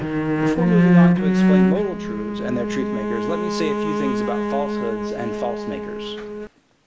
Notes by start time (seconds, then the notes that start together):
0.00 D#3
0.57 F3
1.17 F#3
1.77 G#3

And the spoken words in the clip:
Before moving on to explain modal truths and their truth makers, let me say a few things about falsehoods and false makers.